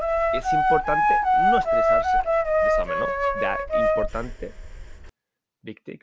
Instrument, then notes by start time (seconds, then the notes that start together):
flute
0.00 E5
0.42 F#5
0.83 G#5
1.23 F#5
1.64 E5
2.02 F#5
2.24 E5
2.44 D#5
2.86 C#5
3.69 D#5